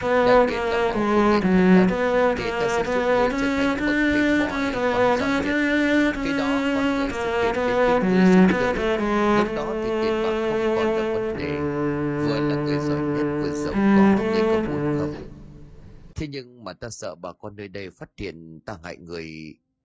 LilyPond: \new Staff \with { instrumentName = "cello" } { \time 4/4 \tempo 4 = 127 b4 ais4 gis4 fis4 | b4 ais4 b4 cis'4 | d'4. cis'8 b4 cis'8 d'8~ | d'4 cis'2 ais4 |
b4 fis4 b8 a8 gis4 | a1 | d1~ | d4 g4 a4 d4 | }